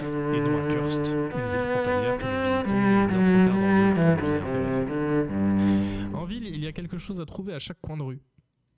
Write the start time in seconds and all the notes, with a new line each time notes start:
0.00 D3
1.31 B3
2.20 C4
2.65 G3
3.09 F#3
3.51 G3
3.96 E3
4.20 D3
4.43 C3
4.88 D3
5.28 G2